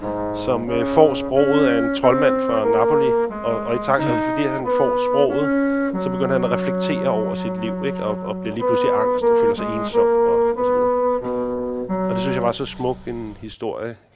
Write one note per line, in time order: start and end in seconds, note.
0.00 0.65 G#2
0.65 1.31 C#3
1.33 1.99 C#4
2.01 2.62 C4
2.62 3.28 A#3
3.28 3.94 G#3
3.97 4.63 D#4
4.63 5.27 B3
5.27 5.92 C#4
5.92 8.56 F#3
8.58 9.20 B3
9.20 9.53 A#3
9.57 9.90 G#3
9.92 10.55 A#3
10.55 11.20 B3
11.20 11.86 B2
11.87 12.53 F#3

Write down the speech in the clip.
Som øh, får sproget af en troldmand fra Napoli, og, og i takt, mm. fordi han får sproget, så begynder han at reflektere over sit liv, ikke? Og, og bliver lige pludselig angst og føler sig ensom og, og så videre. Og det synes jeg var så smuk en historie.